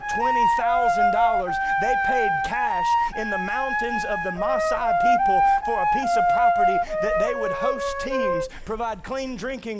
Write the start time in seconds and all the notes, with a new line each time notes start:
0.00 G#5
0.20 A#5
0.59 F5
1.45 G5
2.49 G#5
2.67 A#5
3.12 G#5
4.36 D#5
4.79 F5
5.18 G5
5.61 G#5
6.02 F5
6.87 D#5
7.25 C#5
8.08 C5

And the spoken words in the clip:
$20,000. They paid cash in the mountains of the Maasai people for a piece of property that that they would host teams, provide clean drinking